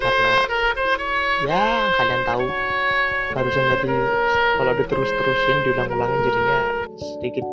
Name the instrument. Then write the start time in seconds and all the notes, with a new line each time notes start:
oboe
0.00 C5
0.49 A#4
0.76 C5
0.97 C#5
1.49 C5
2.38 C#5
3.36 C5
3.87 A#4
4.90 C5
5.89 A#4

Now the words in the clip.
karena ya kalian tahu barusan tadi kalau diterus-terusin diulang-ulangin jadinya sedikit